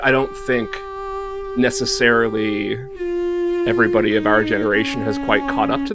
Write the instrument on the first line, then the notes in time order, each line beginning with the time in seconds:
viola
0.01 G4
2.95 F4
4.10 D#4
4.72 C#4